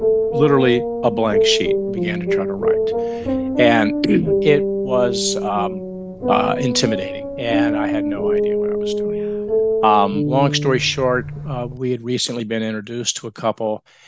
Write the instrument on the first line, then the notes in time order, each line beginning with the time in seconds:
tuba
0.00 A3
0.31 A#3
1.31 A3
1.64 G3
1.96 F3
2.25 G3
2.61 A3
2.91 A#3
3.25 C4
3.55 D4
4.25 G3
5.55 F#3
6.22 B3
6.83 C#4
7.50 D4
8.17 G#3
9.48 A3
10.12 D3